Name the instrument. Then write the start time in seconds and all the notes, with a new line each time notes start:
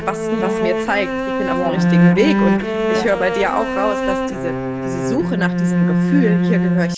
cello
0.00 A3
0.87 C4
1.75 F3
2.16 G3
2.61 A3
3.04 A#3
3.47 C4
4.32 C3
5.21 F3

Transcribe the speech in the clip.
was, genau. was mir zeigt, ich bin auf ja. dem richtigen Weg. Und ich ja. höre bei dir auch raus, dass diese, diese Suche nach diesem Gefühl, hier gehöre ich